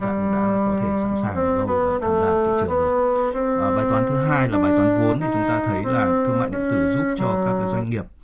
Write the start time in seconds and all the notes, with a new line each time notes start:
0.00 G3
1.34 C4
1.66 B3
2.00 A3
2.67 B3
3.32 C4
4.50 D4
5.20 D#4
5.83 C4
6.50 C#4
7.17 F#3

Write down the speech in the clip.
ta cũng đã có thể sẵn sàng go và tham gia thị trường rồi. À, bài toán thứ hai là bài toán vốn thì chúng ta thấy là thương mại điện tử giúp cho các cái doanh nghiệp